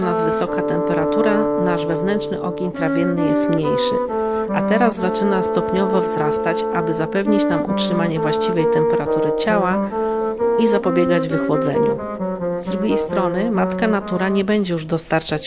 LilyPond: \new Staff \with { instrumentName = "bassoon" } { \time 4/4 \tempo 4 = 133 a4 d2.~ | d2 cis'4 d'4 | b4 a4 g4 a4~ | a1 |
d'4 g4 a4 ais4 | dis4 f8 g8 a4 ais4 | c'4 cis'8 c'8 ais8 gis8 fis8 f8 | fis8 dis8 f4 fis4 gis4 | }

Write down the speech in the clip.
nas wysoka temperatura, nasz wewnętrzny ogień trawienny jest mniejszy, a teraz zaczyna stopniowo wzrastać, aby zapewnić nam utrzymanie właściwej temperatury ciała i zapobiegać wychłodzeniu. Z drugiej strony, matka natura nie będzie już dostarczać